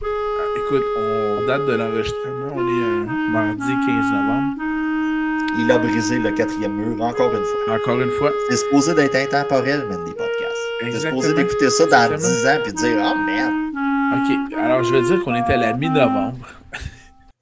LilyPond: \new Staff \with { instrumentName = "clarinet" } { \time 4/4 \tempo 4 = 118 gis'1~ | gis'4 f'4 dis'4 cis'4~ | cis'4 dis'2.~ | dis'2 gis'2~ |
gis'1 | ais'2 gis'2 | ais'4 dis'2 cis'4~ | cis'8 dis'8 f'4 ais4 c'4 | }